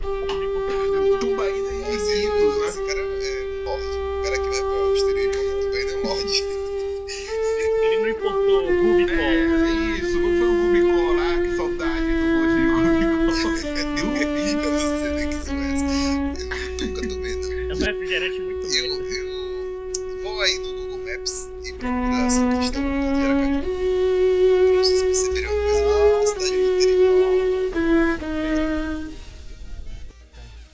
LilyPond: \new Staff \with { instrumentName = "viola" } { \time 4/4 \tempo 4 = 66 g'2 gis'4 g'4~ | g'1 | a'4 g'8 f'8 e'4 f'4~ | f'4 e'2 d'4~ |
d'4 cis'4 fis'2~ | fis'1 | b4 cis'4 fis'2 | gis'4 fis'4. e'8 dis'4 | }